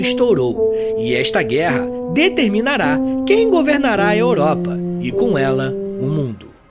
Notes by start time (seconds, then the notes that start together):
0.00 B3
0.54 A3
1.67 B3
2.81 C4
3.96 F3
5.11 G3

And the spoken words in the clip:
estourou e esta guerra determinará quem governará a Europa e, com ela, o mundo.